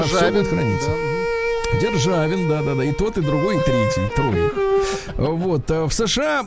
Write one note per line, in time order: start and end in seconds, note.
0.00 3.18 A#4
3.22 4.09 C5
4.09 4.32 A#4
4.33 4.54 G#4
4.54 5.00 G4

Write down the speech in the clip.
Державин. будет храниться. да. Державин, да-да-да, и тот, и другой, и третий, трое их. Вот. э, В США